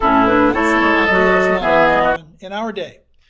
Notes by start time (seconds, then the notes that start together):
0.00 A2 C#4 E4 A4
0.25 D4 B4
0.53 A3 E4 A4 C#5
0.80 G#3
1.05 F#3 F#4 D#5
1.60 E3 B3 G#4 E5
1.87 D#5
2.04 F#4